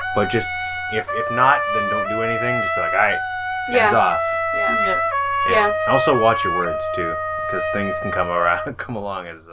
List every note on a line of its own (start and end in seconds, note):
0.00 1.02 F#5
1.07 2.04 D5
2.04 3.06 E5
3.08 4.10 F#5
4.10 5.11 E5
5.11 5.62 C#5
5.62 6.12 D#5
6.12 6.63 C#5
6.64 8.67 D#5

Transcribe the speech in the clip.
but just if if not, then don't do anything. Just be like, all right, hands Yeah. off. Yeah. yeah. Yeah. And also watch your words too, because things can come around, come along as uh,